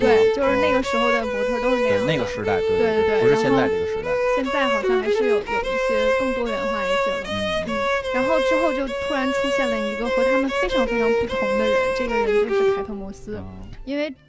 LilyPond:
\new Staff \with { instrumentName = "violin" } { \time 4/4 \tempo 4 = 149 a'4 b'4 cis''4 b'4~ | b'2 a'2~ | a'2 b'4 cis''4 | fis'8 gis'16 a'16 gis'8 ais'8 c''2 |
cis''2 dis''4 cis''4 | c''2 cis''2~ | cis''4 c''4 cis''8 c''8 ais'4 | c''2 ais'8 gis'8 g'4 | }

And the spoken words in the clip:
对，就是那啊个时候的模特都是那对样的。那个时代，对对对不是现在这个时代。现在好像还是有有一些更多元化一些了。嗯嗯，然后之后就突然出现了一个和他们非常非常不同的人，这个人就是凯特摩斯，啊因为